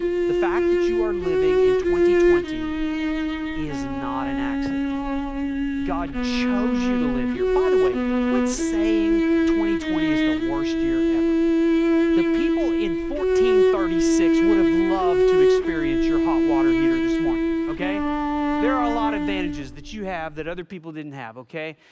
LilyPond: \new Staff \with { instrumentName = "viola" } { \time 4/4 \tempo 4 = 98 f'2 fis'4 f'4 | dis'2 cis'2~ | cis'2 b2 | fis'4 b4 e'2 |
dis'4 e'2.~ | e'4. fis'4 e'4.~ | e'8 fis'4 e'2~ e'8~ | e'4 d'2. | }